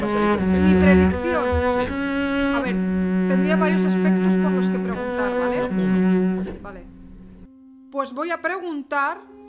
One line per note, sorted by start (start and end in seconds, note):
0.00 0.38 G#3
0.38 1.10 F#3
1.10 1.86 B3
1.88 2.64 C#4
2.64 4.92 F#3
4.94 5.69 B3
5.69 6.45 F#3